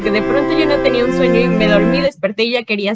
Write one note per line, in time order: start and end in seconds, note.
0.00 1.06 C3
0.00 1.02 E4
0.00 1.04 G4
0.00 2.07 C5
1.02 2.08 F3
1.02 2.08 C4
1.02 1.54 F4
1.58 2.08 E4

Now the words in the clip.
que de pronto yo no tenía un sueño y me dormí, desperté y ya quería